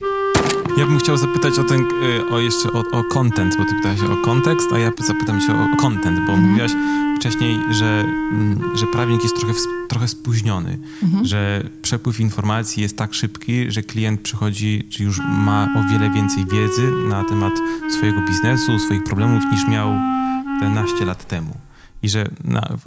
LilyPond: \new Staff \with { instrumentName = "clarinet" } { \time 4/4 \tempo 4 = 91 g'4 f'2.~ | f'4 dis'4 f'4. dis'8 | d'4 dis'4 d'4 dis'4~ | dis'4 f'2 dis'4~ |
dis'1~ | dis'2. cis'4~ | cis'4 fis'4 e'4 dis'4~ | dis'4 cis'4 c'4 cis'8 f'8 | }